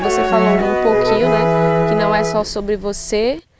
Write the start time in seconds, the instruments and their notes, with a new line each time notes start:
0.00 cello A3, saxophone F#4, violin C#5, flute F#5
0.30 cello F#3, flute E5
0.59 cello B3, violin B4, flute D#5
0.88 cello B2, saxophone G#4
1.03 saxophone A4
1.19 cello E3, saxophone G#4, flute E5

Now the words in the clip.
Você falou um pouquinho, né, que não é só sobre você,